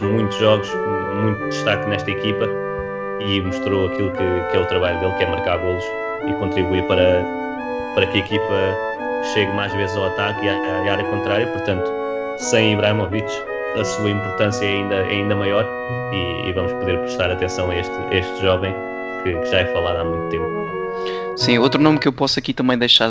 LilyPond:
<<
  \new Staff \with { instrumentName = "trumpet" } { \time 4/4 \tempo 4 = 87 d''1~ | d''4 e''4 fis''4 g''4 | e''4 fis''2 gis''4 | a''4 gis''4 a''2 |
gis''4 fis''2 e''8 dis''8 | e''4 dis''2.~ | dis''4 fis''2 e''4 | dis''4 cis''2 b'4 | }
  \new Staff \with { instrumentName = "horn" } { \time 4/4 b'4 a'8 b'8 c''4 b'4~ | b'4 c''2 b'4 | a'2. b'4 | cis''4 b'4 a'4 b'4~ |
b'4 cis''4 b'8 ais'8 gis'8 b'8~ | b'8 ais'8 b'2. | fis'1~ | fis'4 gis'4 fis'2 | }
  \new Staff \with { instrumentName = "trombone" } { \time 4/4 g'4 a'4 g'8 fis'8 g'4~ | g'2 a'4 d'4 | e'4 d'2. | e'4 d'4 e'4 fis'4~ |
fis'8 e'8 cis'4 dis'4 e'8 gis'8 | fis'1 | b4 cis'2. | b4. ais16 gis16 ais4 dis'4 | }
  \new Staff \with { instrumentName = "tuba" } { \time 4/4 g4 fis4 d4 g4~ | g4 c'4 b8 a8 b4 | cis'4 d'4 c'4 b4 | a4 b4 cis'4 dis'4 |
e'4 a4 b4 cis'4 | fis4 b2 b,4 | b4 ais2. | b4 e4 fis4 b,4 | }
>>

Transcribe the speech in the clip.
muitos jogos, muito destaque nesta equipa e mostrou aquilo que, que é o trabalho dele, que é marcar golos e contribuir para, para que a equipa chegue mais vezes ao ataque e à, à área contrária, portanto, sem Ibrahimovic a sua importância é ainda, é ainda maior e, e vamos poder prestar atenção a este, a este jovem que, que já é falado há muito tempo. Sim, outro nome que eu posso aqui também deixar